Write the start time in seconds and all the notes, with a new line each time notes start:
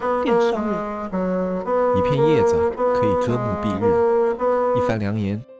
0.00 B3
0.26 A#3
0.55 G#3
1.11 F#3
1.64 B3
2.16 A#3
2.76 B3
3.27 G#3
3.80 A#3
4.38 B3